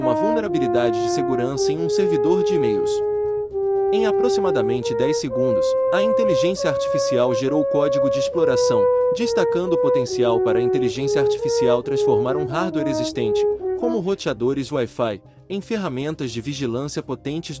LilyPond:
\new Staff \with { instrumentName = "horn" } { \time 4/4 \tempo 4 = 137 dis'4 f'2~ f'8 g'8 | gis'1 | g'2. ais'4 | c''2. cis''4~ |
cis''8 c''8 cis''2 b'4~ | b'4 ais'4 b'4 fis'4~ | fis'4 gis'4 ais'4 gis'4 | fis'8 e'8 dis'4 gis'4 fis'8 e'8 | }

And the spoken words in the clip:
uma vulnerabilidade de segurança em um servidor de e-mails. Em aproximadamente 10 segundos, a inteligência artificial gerou código de exploração, destacando o potencial para a inteligência artificial transformar um hardware existente, como roteadores Wi-Fi, em ferramentas de vigilância potentes